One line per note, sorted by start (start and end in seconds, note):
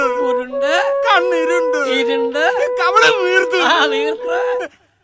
0.00 0.45 B4
0.49 1.13 C#5
1.13 1.83 B4
1.85 2.32 A#4
2.32 3.71 B4
3.72 4.18 A4
4.18 4.65 B4